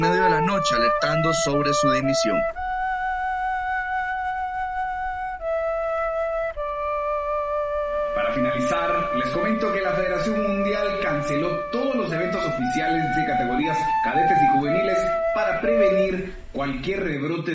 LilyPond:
\new Staff \with { instrumentName = "flute" } { \time 4/4 \tempo 4 = 119 a'4 d''4 e''4 d''4 | e''4 fis''2.~ | fis''2~ fis''8. e''4~ e''16~ | e''4 d''2.~ |
d''1~ | d''1 | e''4 fis''2 a''4 | g''4 e''2 d''4 | }